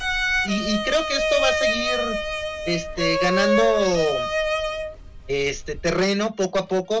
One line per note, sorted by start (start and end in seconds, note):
0.00 0.48 F#5
0.48 2.95 D#5
2.98 3.94 C#5
3.94 4.93 D#5